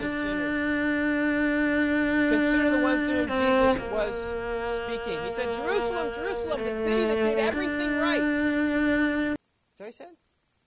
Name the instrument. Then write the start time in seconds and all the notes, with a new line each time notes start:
cello
0.00 D4
3.28 C4
3.77 A#3
6.57 A3
7.53 D4